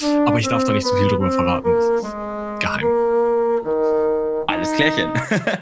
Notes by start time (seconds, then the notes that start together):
0.00 D4
0.42 C4
0.82 B3
1.19 C4
1.63 A#3
2.01 G#3
2.80 A#3
3.63 D#3
4.48 D#4